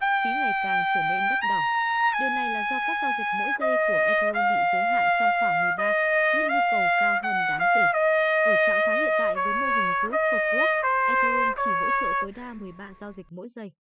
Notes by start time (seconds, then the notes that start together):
0.00 G5
1.41 A#5
2.13 G#5
3.60 D#5
4.33 F5
5.77 D#5
6.48 F5
7.23 F#5
7.59 F5
7.93 D#5
9.35 C#5
10.12 D#5
10.83 C5
11.56 C#5